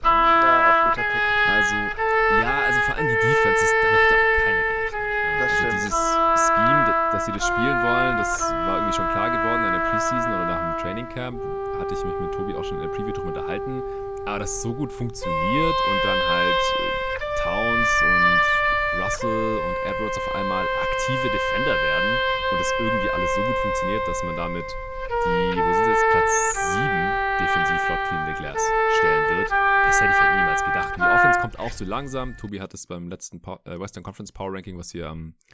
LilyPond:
\new Staff \with { instrumentName = "oboe" } { \time 4/4 \tempo 4 = 61 e'4 gis'4 a'8 gis'8 a'4~ | a'4 gis'4 e'4. f'8~ | f'8 e'2. g'8~ | g'2.~ g'8 c''8~ |
c''4. d''2 c''8~ | c''1~ | c''4. ais'8 a'4 g'4~ | g'4 a'4 g'4. f'8 | }